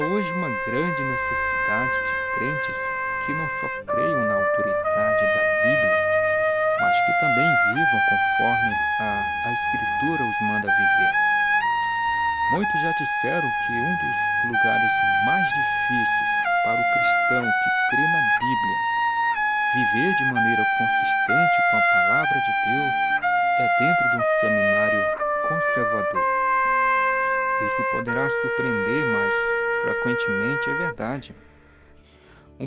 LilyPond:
\new Staff \with { instrumentName = "trumpet" } { \time 4/4 \tempo 4 = 62 c''1 | d''4 dis''2 f''4 | g''4 gis''2 g''8 gis''8 | ais''4 gis''2 g''4 |
gis''4 f''4 fis''8 gis''8 ais''4 | gis''4 g''4 f''4 g''4 | f''4 dis''4 d''4 c''4~ | c''4 ais'2. | }